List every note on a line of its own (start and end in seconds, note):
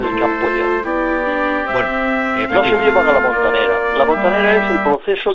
0.00 0.84 A3
0.00 0.40 E4
0.00 0.82 A4
0.00 0.84 C5
0.40 0.81 F4
0.83 1.64 B3
0.83 1.25 E4
0.83 2.47 G4
0.83 1.67 D5
1.25 1.65 D4
1.64 2.46 C4
1.64 3.30 C4
1.64 2.48 E5
2.48 3.31 A3
2.48 4.11 F4
2.48 3.30 F5
3.30 4.94 A#3
3.30 4.14 A#3
3.30 4.10 D5
4.10 4.94 G3
4.10 4.93 G4
4.10 4.92 E5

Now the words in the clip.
el campo ya. Bueno, No se llevan a la montanera. La montanera es el proceso